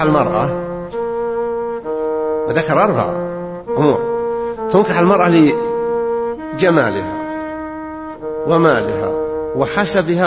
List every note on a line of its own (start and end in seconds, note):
0.01 0.91 F3
0.91 1.82 A#3
1.82 2.71 D#3
2.71 3.62 F3
3.66 4.55 A#3
4.55 5.45 A3
5.45 6.36 A#3
6.36 8.18 D#4
8.20 10.02 D#3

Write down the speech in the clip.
المرأة. وذكر أربع أمور. تنكح المرأة لجمالها ومالها وحسبها